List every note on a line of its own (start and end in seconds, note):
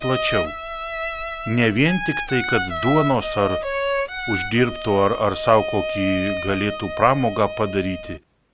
0.00 0.45 D#5
0.45 1.82 E5
1.85 2.28 G#5
2.28 2.69 F#5
2.69 3.15 E5
3.20 3.62 D#5
3.62 4.08 C#5
4.08 4.53 F#5
4.54 8.17 D#5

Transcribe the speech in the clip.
plačiau. Ne vien tik tai, kad duonos ar uždirbtų ar, ar savo kokį galėtų pramogą padaryti,